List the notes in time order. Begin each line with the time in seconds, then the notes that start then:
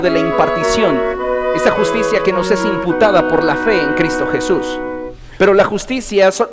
0.00 C#4 G#4 C#5 E5
0.30 B3
0.58 A#3 F#4
1.16 B3 B4 D#5
1.72 E3 G#4 C#5
2.30 F#3 F#4 A#4
2.55 E4
2.85 B2 D#4 F#4 B4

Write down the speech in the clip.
de la impartición, esa justicia que nos es imputada por la fe en Cristo Jesús. Pero la justicia